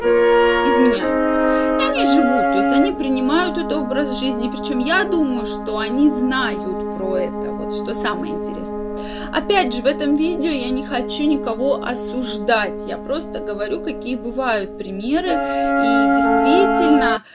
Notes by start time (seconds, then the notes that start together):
0.00 A#3 F4 A#4 C#5
0.95 C4 D#4 G#4 D#5
1.93 C#4 F5
2.89 G#3 C4 D#5
15.24 C#4 F5
16.22 A3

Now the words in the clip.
изменяют. И они живут, то есть они принимают этот образ жизни. Причем я думаю, что они знают про это, вот что самое интересное. Опять же, в этом видео я не хочу никого осуждать. Я просто говорю, какие бывают примеры. И действительно,